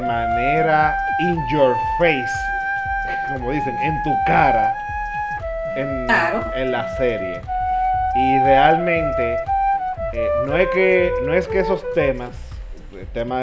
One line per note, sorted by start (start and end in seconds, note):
0.00 0.66 F5
0.66 1.33 G5
1.35 2.02 A5
2.03 3.37 G5
3.40 4.07 G#5
4.07 4.72 G5
4.72 5.39 G#5
5.40 7.42 E5
7.44 8.11 F#5
8.11 8.77 G5
8.77 9.45 E5
9.45 9.78 G5
9.78 9.94 F#5
9.96 10.13 E5
10.14 10.47 D5
10.49 10.77 C5
10.77 11.45 B4
11.46 11.79 A4
11.82 11.96 B4
11.96 12.13 C5